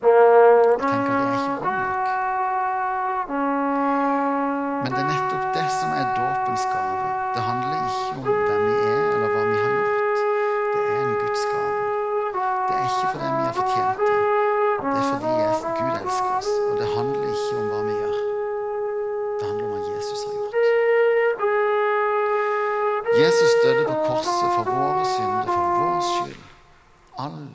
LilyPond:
\new Staff \with { instrumentName = "trombone" } { \time 4/4 \tempo 4 = 73 ais4 cis'4 fis'2 | cis'2 fis'2~ | fis'2 gis'2~ | gis'2. fis'4 |
e'8 fis'8 gis'4 cis'8 dis'8 e'8 fis'8 | gis'1~ | gis'4 ais'4 gis'2 | ais'4 dis'8 f'8 fis'4 f'4 | }